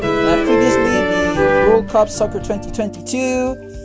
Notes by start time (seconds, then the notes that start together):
0.00 G#3 E4 B4 E5
0.45 A3 A4 C5
0.68 G3
0.91 F#3 D4 D5
1.34 G3 G4 B4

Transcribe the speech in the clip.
uh, previously, the World Cup Soccer 2022,